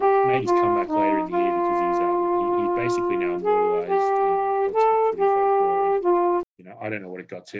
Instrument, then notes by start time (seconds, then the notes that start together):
saxophone
0.00 G4
0.43 F4
0.86 D#4
1.28 F4
3.41 G#4
3.85 G4
4.71 A4
5.15 G4
6.00 F4